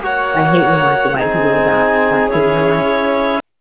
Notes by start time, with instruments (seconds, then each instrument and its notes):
0.00 cello A#3, trombone F#4, violin C#5, clarinet F#5
1.18 cello C4, trombone D#4, violin G#4, clarinet G#5
2.28 cello C#4, trombone E4, clarinet C#5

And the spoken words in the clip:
I hate when like white people adopt black kids and they're like,